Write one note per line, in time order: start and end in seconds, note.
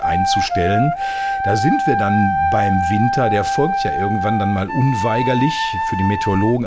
0.00 0.47 G5
0.49 0.94 F5
0.94 4.67 G5
4.67 6.54 A5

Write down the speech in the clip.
einzustellen. Da sind wir dann beim Winter, der folgt ja irgendwann dann mal unweigerlich für die Meteorologen